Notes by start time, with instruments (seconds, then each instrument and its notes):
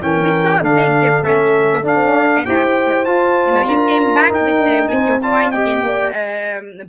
0.00 tuba E3, trombone C#4, horn A#4, trumpet G5
0.59 tuba D3, trombone D4, horn A4, trumpet F5
1.22 tuba A3, trombone C#4, trumpet E5
1.83 trombone D4, tuba D4, trumpet F5
2.44 tuba E4, trombone G4, horn C5, trumpet G5
3.05 trombone F4, tuba F4, trumpet A5
3.67 tuba D4, horn A#4, trumpet A#5
4.28 trombone D#4, tuba D#4, trumpet G5
4.58 tuba D4
4.88 tuba C4, horn C5, trumpet G#5
5.22 trombone F4, horn D5, trumpet A5
5.51 trombone G4, horn D#5, trumpet G5
5.83 tuba A#3, horn D5